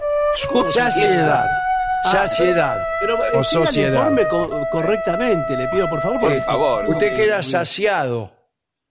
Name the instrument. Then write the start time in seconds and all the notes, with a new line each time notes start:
flute
0.00 D5
0.39 C#5
0.75 F#5
2.23 E5
3.72 D#5
4.49 E5